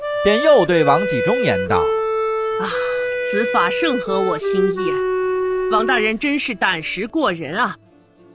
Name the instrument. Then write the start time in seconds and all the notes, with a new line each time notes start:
clarinet
0.00 D5
0.70 B4
1.68 A4
2.70 B4
4.05 A4
4.40 G4
4.74 F#4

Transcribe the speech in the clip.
便又对王继忠言道：“啊，此法甚合我心意，王大人真是胆识过人啊！